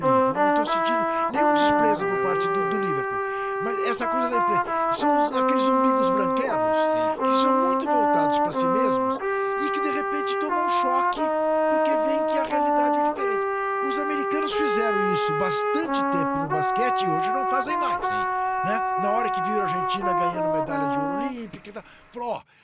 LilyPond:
\new Staff \with { instrumentName = "trombone" } { \time 4/4 \tempo 4 = 90 c'8 d'8 e'4 d'4 g'4~ | g'2 e'8 f'8 e'8 d'8 | c'4.~ c'16 dis'4 c'4 d'16~ | d'8. c'4 g'2 f'16~ |
f'8. dis'2 d'4 g'16~ | g'4.~ g'16 gis'2 cis'16~ | cis'8. fis'4.~ fis'16 f'8 fis'4~ | fis'2 f'8 dis'8 cis'4 | }